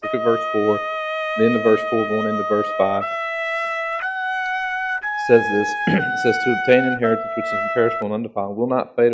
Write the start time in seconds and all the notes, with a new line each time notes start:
0.02 D#5
3.00 E5
4.01 F#5
5.01 G#5
5.98 F#5
7.02 E5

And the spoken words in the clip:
Look at verse 4, Then the verse 4, going into verse 5. It says this it says, To obtain inheritance which is imperishable and undefiled, will not fade